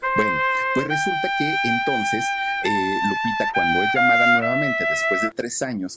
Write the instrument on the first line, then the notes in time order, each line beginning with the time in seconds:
trumpet
0.02 C5
0.89 G5
2.64 A5
3.54 G5
3.96 F5
4.41 E5